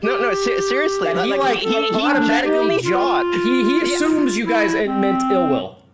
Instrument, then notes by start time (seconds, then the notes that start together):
clarinet
0.02 G4
1.61 A4
2.02 D4
2.42 G4
2.82 F4
4.42 E4
4.83 C4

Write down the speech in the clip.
no no se- seriously That he like, like he, he automatically jumped. thought He he assumes you guys meant ill will.